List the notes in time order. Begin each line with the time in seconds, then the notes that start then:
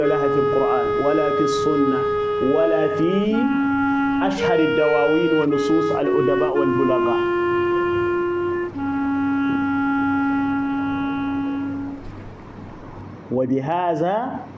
0.00 G#4
3.28 C#4
4.37 A#4
5.47 G#4
6.00 F#4
6.52 F4
8.74 C#4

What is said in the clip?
لها في القرآن ولا في السنة ولا في أشهر الدواوين ونصوص الأدباء والبلغاء. وبهذا